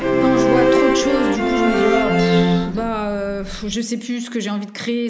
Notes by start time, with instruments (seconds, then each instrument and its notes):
0.00 cello C3, viola E4, violin G4 C5
0.66 cello C4
1.04 cello A#3, viola D4
1.35 cello A3, viola C4, violin F4 F5
1.72 violin G4
2.01 violin A4
2.08 cello F3